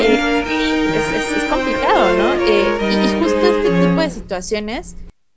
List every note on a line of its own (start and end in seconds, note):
0.00 0.47 A#3
0.00 0.45 D4
0.00 1.52 A#4
0.00 0.43 F5
0.44 1.94 D#4
0.44 0.88 D#4
0.44 1.93 G5
0.88 1.10 D#3
1.11 1.28 D#4
1.28 1.49 D4
1.49 1.70 C4
1.49 2.37 C5
1.75 1.91 A#3
1.91 2.34 A3
1.91 2.79 F4
1.91 2.16 F5
2.17 2.38 D#5
2.36 2.57 A#3
2.36 3.23 A#4
2.36 2.78 C#5
2.59 2.79 G#3
2.78 3.22 G3
2.78 3.65 D#4
2.78 3.21 D#5
3.22 3.66 G#3
3.22 4.08 G#4
3.22 3.63 C5
3.63 4.10 F3
3.63 4.08 C#4
3.63 4.06 C#5